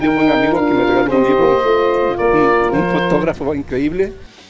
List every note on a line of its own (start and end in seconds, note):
0.00 0.55 D#4
0.00 0.57 D#4
0.00 1.07 A#4
0.00 0.54 G5
0.55 1.08 D4
0.55 1.08 F4
0.55 1.09 F5
1.07 1.35 C4
1.07 1.62 G4
1.07 2.15 C5
1.07 2.17 D#5
1.40 1.62 A#3
1.62 2.17 A3
1.62 3.26 F4
2.16 2.71 A#3
2.16 3.24 A#4
2.16 2.71 D5
2.71 3.25 F3
2.71 3.26 C5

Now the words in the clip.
de un buen amigo que me regaló un libro, un, fotógrafo increíble